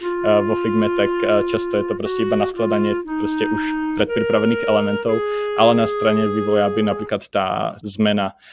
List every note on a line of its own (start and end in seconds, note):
0.00 2.01 F4
2.01 2.51 F#4
2.53 3.04 F4
3.04 4.05 D#4
4.05 5.05 A#4
5.05 7.09 G#4